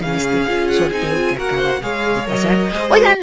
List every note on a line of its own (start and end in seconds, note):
0.00 0.45 C#3
0.00 0.47 C#4
0.00 1.36 G#4
0.00 0.67 F5
0.47 0.91 C#4
0.47 0.92 F4
0.67 0.89 F#5
0.91 1.36 C4
0.91 1.14 D#4
0.91 1.37 G#5
1.14 1.35 F4
1.35 1.82 A#3
1.35 1.80 F#4
1.35 1.57 A#4
1.35 1.82 F#5
1.57 1.79 C5
1.82 2.26 G#3
1.82 2.26 G#4
1.82 2.72 C#5
1.82 2.27 F5
2.26 2.71 F#3
2.26 2.70 A#4
2.26 3.15 D#5
2.70 3.15 G#3
2.70 2.91 G#4
2.70 3.15 C5
2.91 3.13 F#4